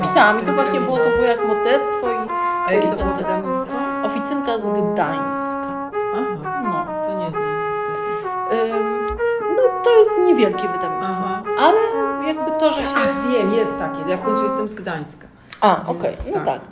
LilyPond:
\new Staff \with { instrumentName = "trombone" } { \time 4/4 \tempo 4 = 131 fis'4 gis'4 ais'4 gis'4~ | gis'8 fis'8 f'4 dis'8 cis'8 dis'8 c'8 | cis'2 gis4 cis'4~ | cis'4 gis'4 fis'8 f'8 dis'4 |
gis'2 fis'4 gis'4 | ais'8 gis'8 fis'4 gis'4 fis'4~ | fis'4 gis'4 cis'4 dis'4 | cis'2. c'4 | }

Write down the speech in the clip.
napisałam i to właśnie było to wujak morderstwo i, A jakie i to ten- było wydawnictwo? Oficynka z Gdańska. Aha, No. to nie znam niestety. Ym, no to jest niewielkie wydawnictwo. Aha. Ale jakby to, że się... Ach, wiem, jest takie. Ja w końcu jestem z Gdańska. A, okej, no tak.